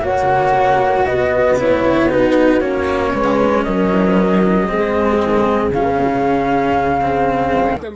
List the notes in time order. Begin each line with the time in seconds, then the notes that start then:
0.00 A#3 F#4 C#5 F#5
1.05 B3 B4 D#5
1.58 E4 C#5
2.08 D#4 F#4 B4
2.60 A#3 C#4 C#5
3.12 G#3 B4
3.62 F#3 A#4 D#5
4.67 G#3 C4 G#4
5.70 C#3 C#4 F5
7.01 C4